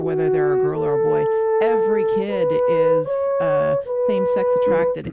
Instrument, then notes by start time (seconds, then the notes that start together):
horn
0.00 F#4
0.73 A4
2.28 B4
3.05 C#5
3.85 B4